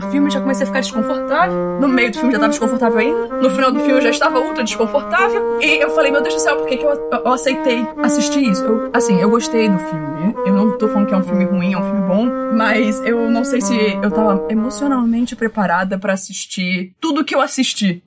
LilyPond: \new Staff \with { instrumentName = "bassoon" } { \time 4/4 \tempo 4 = 128 g2 c'4 f4 | f'8 dis'8 d'8 c'8 ais4 c'4 | d'4 dis'4 gis4 ais4 | dis1 |
dis'4 d'4 c'4 ais4 | dis'2 b4 c'4 | f4 g4 c'2 | cis'4 g4 dis4 gis4 | }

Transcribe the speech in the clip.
do filme, já comecei a ficar desconfortável. No meio do filme já tava desconfortável ainda. No final do filme eu já estava ultra desconfortável. E eu falei, meu Deus do céu, por que, que eu, eu, aceitei assistir isso? Eu, assim, eu gostei do filme. Eu não tô falando que é um filme ruim, é um filme bom. Mas eu não sei se eu tava emocionalmente preparada para assistir tudo que eu assisti